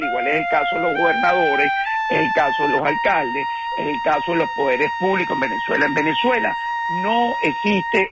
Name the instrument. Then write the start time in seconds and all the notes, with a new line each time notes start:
trumpet
0.00 F5
0.95 G5
1.84 A5
2.85 A#5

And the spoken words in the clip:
igual es el caso de los gobernadores, es el caso de los alcaldes, es el caso de los poderes públicos en Venezuela. En Venezuela no existe